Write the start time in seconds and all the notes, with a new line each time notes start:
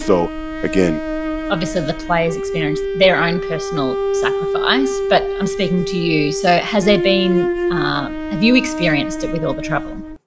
0.00 D#4
2.26 G4
6.81 F4
7.92 D#4